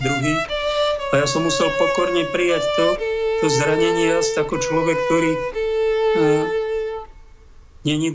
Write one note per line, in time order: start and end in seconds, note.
0.00 0.22 F5
0.22 0.47 E5
0.49 0.98 D5
0.98 2.47 C#5
2.47 2.98 D5
2.98 4.49 A4
4.51 5.52 B4
5.54 7.05 A4